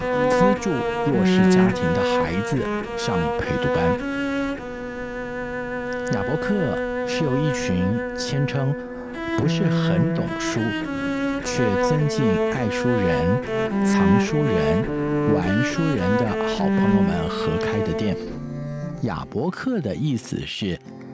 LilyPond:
\new Staff \with { instrumentName = "cello" } { \time 4/4 \tempo 4 = 105 b4 ais4 fis4 b4 | ais8 gis8 ais4 b4 cis'4 | b1~ | b1 |
e'8 e4. e'8 dis'8 cis'4 | b4 a4 b4. a8 | g4 a4 d4 d'8 cis'8 | b8 a8 g4 a2 | }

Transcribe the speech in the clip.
资助弱势家庭的孩子上陪读班。亚伯克是由一群谦称不是很懂书，却尊敬爱书人、藏书人、玩书人的好朋友们合开的店。亚伯克的意思是